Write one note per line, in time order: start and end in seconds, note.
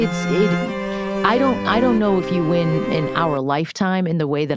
0.00 0.66 F3
0.00 0.66 G#4
0.00 1.32 C5
0.00 0.68 F5
0.66 1.33 G3
0.66 1.68 G4
0.66 2.03 D5
1.32 2.00 G2
1.32 2.00 B4
1.72 2.02 F4
2.02 3.37 C3
2.02 3.37 D#4
2.02 3.37 G4
2.02 3.37 C5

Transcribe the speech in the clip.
it's it I don't I don't know if you win in our lifetime in the way that